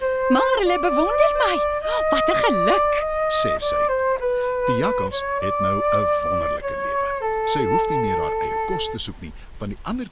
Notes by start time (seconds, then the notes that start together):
0.00 C5
0.64 D5
1.81 D#5
2.40 D5
2.98 D#5
3.61 D5
3.88 C5
4.19 B4
5.11 C#5
5.39 D5
6.61 C#5
7.21 A4